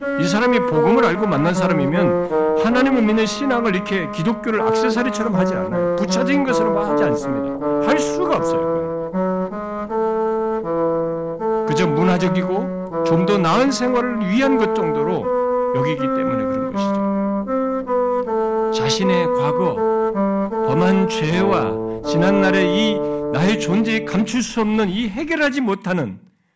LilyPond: \new Staff \with { instrumentName = "bassoon" } { \time 4/4 \tempo 4 = 79 cis'8 b8 ais8 gis8 fis8 f8 dis8 cis8 | gis2 a8 gis8 fis8 f8 | fis8 e8 d8 cis8 d4 e4 | fis8 gis8 a4 e4 a4 |
fis4 e4 gis4 a4 | b4 c'4 g4 c'8 b8 | a4 b4 a8 g8 a4 | a,4 d2. | }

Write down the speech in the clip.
이 사람이 복음을 알고 만난 사람이면 하나님을 믿는 신앙을 이렇게 기독교를 악세사리처럼 하지 않아요. 부차적인 것으로 하지 않습니다. 할 수가 없어요. 그건. 그저 문화적이고 좀 더 나은 생활을 위한 것 정도로 여기기 때문에 그런 것이죠. 자신의 과거, 범한 죄와 지난날의 이 나의 존재에 감출 수 없는 이 해결하지 못하는